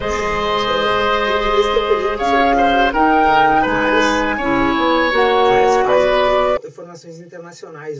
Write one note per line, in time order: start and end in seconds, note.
0.00 2.20 G#3
0.00 2.93 G#4
0.00 2.18 C5
0.00 2.17 D#5
2.18 2.93 C#4
2.18 2.54 C#5
2.18 2.91 F5
2.57 2.93 C5
2.93 3.66 D#4
2.93 4.40 D#4
2.93 3.62 A#4
2.93 3.65 G5
3.62 4.38 G#3
3.62 4.35 B4
3.62 5.12 G#5
4.37 4.75 C#4
4.37 5.10 E4
4.37 5.84 C#5
4.77 5.12 B3
5.10 5.84 A#3
5.10 6.56 F#4
5.10 5.87 F#5
5.84 6.57 B3
5.84 6.57 B4
5.84 6.57 D5